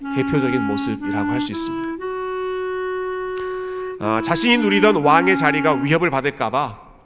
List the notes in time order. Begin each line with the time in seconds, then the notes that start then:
0.00 C#4
0.98 D4
1.49 E4
1.98 F#4
3.99 E4
4.51 D4
4.98 C#4